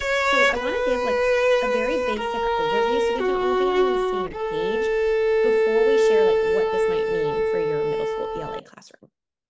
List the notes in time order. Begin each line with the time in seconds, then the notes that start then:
0.00 C#5
0.55 B4
2.16 A#4
3.19 F#4
4.32 A4